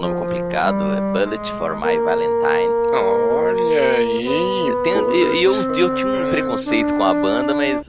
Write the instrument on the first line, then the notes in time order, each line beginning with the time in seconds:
bassoon
0.00 F3
0.63 G3
1.24 G#3
1.82 A#3
4.24 B3
5.43 C4
6.64 D4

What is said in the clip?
nome complicado, é Bullet for My Valentine. Olha aí! E eu, eu, eu, tinha um preconceito com a banda, mas